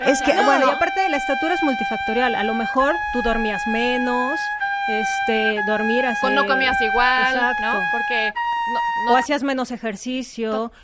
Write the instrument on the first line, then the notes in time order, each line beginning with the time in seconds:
trumpet
0.00 G5
2.78 G#5
4.60 G5
5.55 G#5
6.49 G5
7.39 G#5
8.34 A#5